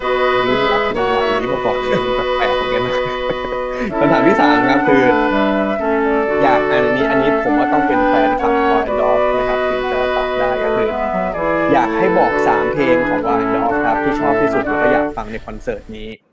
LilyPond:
<<
  \new Staff \with { instrumentName = "flute" } { \time 4/4 \tempo 4 = 127 dis''4 e''4 fis''8 e''8 dis''4~ | dis''1~ | dis''16 e''4 fis''2 e''8.~ | e''8. d''2 e''4 fis''16~ |
fis''8. g''4 fis''4 d''4 dis''16~ | dis''8. fis''16 dis''2 e''4 | d''4 cis''8 b'2~ b'8 | a'2 e''4 d''4 | }
  \new Staff \with { instrumentName = "oboe" } { \time 4/4 b'2 cis''4 b'4~ | b'1~ | b'16 a'2 b'4.~ b'16~ | b'16 a'2.~ a'8.~ |
a'8. b'4 cis''4 b'4~ b'16~ | b'1 | gis'4 a'2 gis'4 | e'4 fis'8 g'8 a'8. g'16 fis'4 | }
  \new Staff \with { instrumentName = "clarinet" } { \time 4/4 fis'4 gis'4 fis'2~ | fis'1~ | fis'16 e'4 d'2~ d'8.~ | d'16 cis'4 fis'4. cis'4 d'16~ |
d'4.~ d'16 cis'4 fis'4~ fis'16~ | fis'2. b4 | e'2 fis'4 e'8 d'8 | cis'4 d'4. cis'8 d'4 | }
  \new Staff \with { instrumentName = "bassoon" } { \time 4/4 b4 gis4 ais4 b4~ | b1~ | b16 cis'4 d'8 cis'8 b8 a8 g8.~ | g16 a4 d4. a4 d'16~ |
d'16 cis'8 b4 ais4 b4~ b16~ | b2~ b8 a8 gis8 fis8 | e4 a4 d4 e4 | a,4 d4 a,4 d4 | }
>>